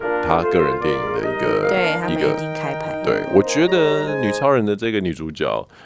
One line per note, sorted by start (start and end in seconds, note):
0.00 0.39 A#3
0.00 0.41 D4
0.00 0.81 F4
0.00 0.38 A#4
0.40 0.80 A3
0.40 1.22 F4
0.40 0.80 C5
0.80 1.00 A#3
0.80 3.24 A#4
0.80 1.20 D5
1.02 1.22 G#3
1.21 1.40 G3
1.21 1.81 D#4
1.21 1.62 D#5
1.40 1.60 D#3
1.60 2.00 A#3
1.60 2.01 F5
1.81 2.01 D4
2.00 2.81 D#3
2.00 4.44 D#4
2.00 3.43 G5
2.85 3.03 D#4
3.03 3.23 D4
3.25 3.44 C4
3.25 3.65 C5
3.44 3.64 A#3
3.44 3.67 G#5
3.65 3.86 G#3
3.65 4.05 C#5
3.65 4.06 A#5
3.86 4.06 G3
4.05 4.45 G#3
4.05 4.45 C5
4.05 4.45 G#5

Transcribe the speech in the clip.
她个人电影的一个，对，他们已经开拍。对，我觉得女超人的这个女主角